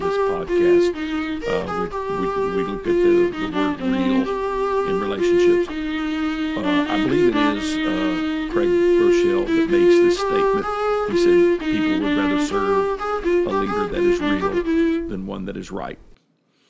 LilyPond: \new Staff \with { instrumentName = "viola" } { \time 4/4 \tempo 4 = 127 g'4 f'4 dis'4 ais'8 gis'8 | g'2 f'4 dis'8 d'8 | c'4 g'2 f'4 | dis'2 d'8 dis'8 f'8 d'8 |
dis'2 f'2 | e'8 f'4 g'4 gis'4 f'8~ | f'8 dis'4 d'4 g'4 gis'8 | f'8 g'8 gis'8 f'8 d'8 g'16 f'16 e'4 | }